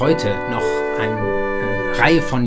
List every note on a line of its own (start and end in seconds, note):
0.00 0.58 B3
0.00 2.33 D4
0.00 1.14 F#4
0.00 1.16 B4
0.58 1.16 A3
1.16 1.76 G3
1.16 2.33 B4
1.16 2.33 D5
1.76 2.33 F#3